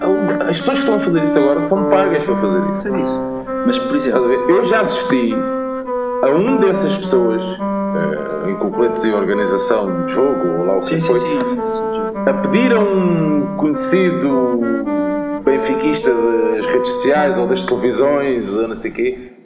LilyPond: \new Staff \with { instrumentName = "bassoon" } { \time 4/4 \tempo 4 = 105 d'4 cis'4 d'4 d4 | g4 c4 c'4~ c'16 b8.~ | b4~ b16 c'4 b4 a8 g16~ | g16 fis4 g4 gis4 a8.~ |
a16 b4 c'2 b8.~ | b16 a4 g2~ g8. | c'4 b8 cis'8 d'4 a4 | ais4 b4 fis4 b,4 | }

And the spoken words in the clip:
As pessoas que estão a fazer isso agora são pagas para fazer isso. Sei disso. Mas, por exemplo? Eu já assisti a um dessas pessoas, eh, em coletes de organização de jogo, ou lá o que sim, sim, foi, sim, organização de jogo. a pedir a um conhecido benfiquista das redes sociais ou das televisões ou não sei o quê